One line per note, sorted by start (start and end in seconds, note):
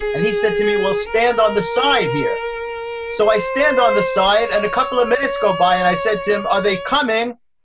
0.00 1.05 G#4
1.05 3.19 A#4
3.21 4.29 C5
4.31 6.97 C#5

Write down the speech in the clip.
And he said to me, Well, stand on the side here. So I stand on the side, and a couple of minutes go by, and I said to him, Are they coming?